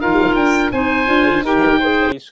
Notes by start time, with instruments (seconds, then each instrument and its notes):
0.00 tuba D#4, clarinet F4, oboe A#4 F5
0.35 tuba D4, oboe G5
0.71 tuba C4, clarinet D#4, oboe C5 G#5
1.06 tuba D4, clarinet F4
1.42 tuba D#4, clarinet G4, oboe A#4 G5
1.79 clarinet G#4, oboe C5